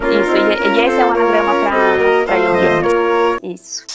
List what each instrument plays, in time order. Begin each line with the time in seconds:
0.00 bassoon A#3, horn C#4, violin F4, trumpet A#4
0.26 bassoon C4, horn D#4
0.56 bassoon C#4, horn F4, violin A#4
0.85 bassoon C4, violin A4, trumpet C5
1.12 bassoon A#3, violin A#4, trumpet C#5
1.45 bassoon C#4
1.70 bassoon C4, horn F#4, violin A4, trumpet D#5
1.98 bassoon A#3, violin A#4
2.26 bassoon A3, horn F4, violin C5, trumpet F5
2.54 trumpet D#5
2.82 bassoon A#3, violin A#4, trumpet C#5